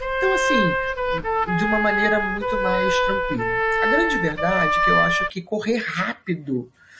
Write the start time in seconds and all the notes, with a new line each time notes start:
0.00 C5
0.96 B4
1.23 A4
1.46 G#4
2.41 B4
3.37 A4
4.37 D5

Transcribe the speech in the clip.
Então, assim, de uma maneira muito mais tranquila. A grande verdade é que eu acho que correr rápido